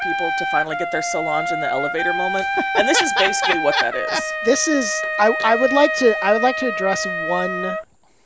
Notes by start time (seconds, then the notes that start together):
0.00 G5
0.70 F5
1.97 G5
3.91 D#5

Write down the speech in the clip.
people to finally get their Solange in the elevator moment, and this is basically what that is. This is I I would like to I would like to address one